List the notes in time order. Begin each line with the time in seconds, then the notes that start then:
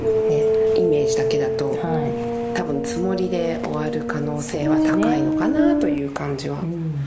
0.00 A3
1.84 A#3
4.60 D#4
5.55 D4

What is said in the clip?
ね、イメージだけだと、はい、多分つもりで終わる可能性は高いのかなという感じは。